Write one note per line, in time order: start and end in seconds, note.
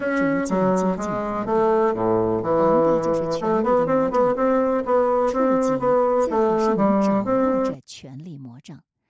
0.00 0.47 C#4
0.49 0.97 F#3
0.97 1.45 G#3
1.45 1.94 A3
1.94 2.42 A2
2.42 3.39 E3
3.40 3.63 A3
3.63 3.86 B3
3.86 4.10 C4
4.11 4.35 B3
4.35 4.84 C4
4.85 5.32 B3
5.32 5.79 C4
5.79 6.27 B3
6.29 6.76 A3
6.76 7.24 G3
7.24 7.72 C4